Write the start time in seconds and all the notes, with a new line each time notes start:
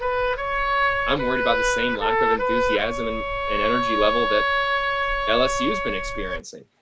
0.00 B4
0.36 C#5
1.18 B4
2.00 A4
2.38 B4
2.80 C#5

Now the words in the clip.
I'm worried about the same lack of enthusiasm and, and energy level that LSU's been experiencing.